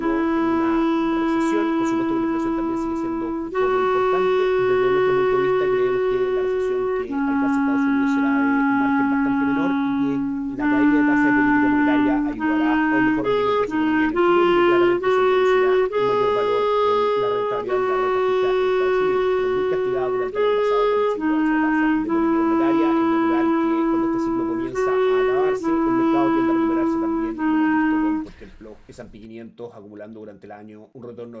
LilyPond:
\new Staff \with { instrumentName = "clarinet" } { \time 4/4 \tempo 4 = 68 e'1 | fis'1 | cis'1 | d'2 dis'4 gis'8 dis'8 |
f'4 fis'4 gis'2 | fis'2. gis'4 | dis'4 e'2. | fis'4 e'2 dis'4 | }